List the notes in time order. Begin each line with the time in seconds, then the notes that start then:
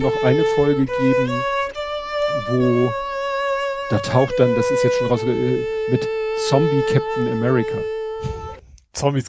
0.00 A4
0.87 B4
1.27 C#5
1.74 D5
2.60 C#5
4.29 B4
5.12 A4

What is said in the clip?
noch eine Folge geben, wo da taucht dann, das ist jetzt schon raus, äh, mit Zombie Captain America. Zombies